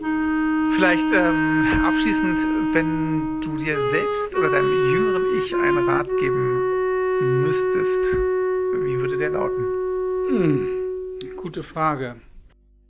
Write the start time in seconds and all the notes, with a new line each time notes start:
0.00 D#4
3.71 G#4
4.31 F#4
5.49 F4
6.04 F#4